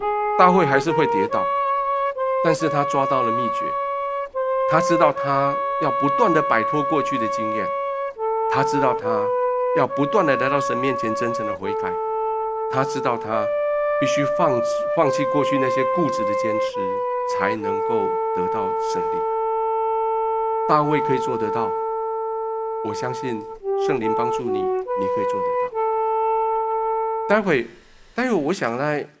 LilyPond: \new Staff \with { instrumentName = "saxophone" } { \time 4/4 \tempo 4 = 70 gis'4 ais'8 cis''4 c''8 cis''4~ | cis''4 c''4 cis''2~ | cis''4. a'4 b'4 cis''8~ | cis''4. a'2 d''8~ |
d''4. c''2 b'8~ | b'8 a'2.~ a'8~ | a'2.~ a'8 g'8 | a'8 fis'8 b'4 a'2 | }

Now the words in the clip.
大卫还是会跌倒，但是他抓到了秘诀。他知道他要不断的摆脱过去的经验，他知道他要不断的来到神面前，真诚的悔改。他知道他必须放放弃过去那些固执的坚持，才能够得到胜利。大卫可以做得到，我相信圣灵帮助你，你可以做得到。待会，待会我想来，